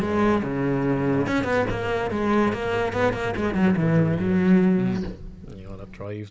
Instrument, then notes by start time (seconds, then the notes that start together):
cello
0.00 G#3
0.43 C#3
1.26 C#4
1.44 B3
1.70 A#3
2.11 G#3
2.53 A#3
2.93 B3
3.13 A#3
3.36 G#3
3.54 F#3
3.76 E3
4.19 F#3